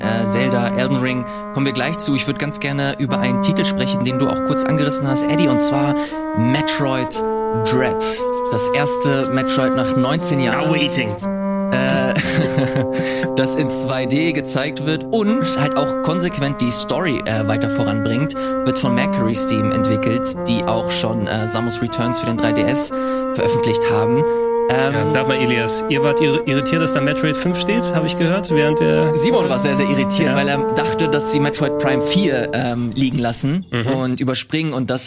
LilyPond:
\new Staff \with { instrumentName = "bassoon" } { \time 4/4 \tempo 4 = 59 g4 gis2 g4 | c'4 d'4 dis'4 a4 | b4 c'4 f4 g4 | c2. c'4 |
gis4 cis'4 c'8 g8 c'4 | f4 f'8 e'8 d'8 c'8 ais4~ | ais8 a4 ais8 c'4 f4 | ais4 g4 a4 d4 | }